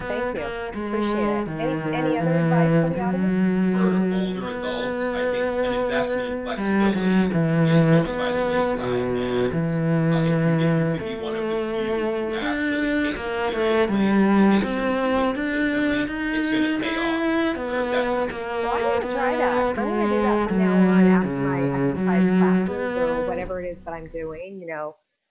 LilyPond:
\new Staff \with { instrumentName = "cello" } { \time 4/4 \tempo 4 = 82 b8 ais8 gis4 dis4 e4 | fis2 b2~ | b4 g8 fis8 e4 b4 | b,4 e2 a4~ |
a4 d'4 ais8 a8 g4 | c'4 d'4 dis'4 e'4 | b4 ais4 b4 gis4 | fis4 cis4 fis4 b4 | }